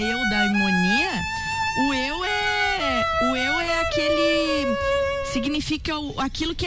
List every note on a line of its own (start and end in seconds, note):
0.00 0.53 F#5
0.53 1.08 G#5
1.08 2.20 A5
2.23 2.79 F#5
2.79 3.35 E5
3.35 3.63 F#5
3.66 3.91 E5
3.91 4.45 D5
4.45 5.57 C#5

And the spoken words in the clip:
eudaimonia, o eu é. O eu é aquele. Significa o- aquilo que